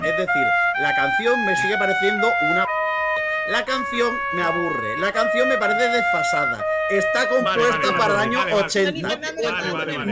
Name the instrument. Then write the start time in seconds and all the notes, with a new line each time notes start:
trumpet
0.00 D#5
0.27 F5
0.74 G5
1.23 G#5
1.71 F#5
2.17 F5
2.67 D#5
3.67 C#5
5.13 D#5
5.60 F5
6.58 D#5
7.54 C#5